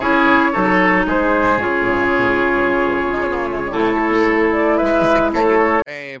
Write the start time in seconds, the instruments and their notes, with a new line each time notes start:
0.00 bassoon C#4, clarinet E4, oboe G#4, flute C#5
0.52 bassoon F#3, clarinet D#4, oboe A4
1.06 bassoon G#3, oboe G#4, flute C5
1.59 bassoon C#3, clarinet F4, flute C#5
3.71 bassoon A3, clarinet E4, oboe A4
4.51 flute D5
4.77 bassoon G#3, oboe B4, flute E5
5.33 bassoon A3, oboe A4, flute C#5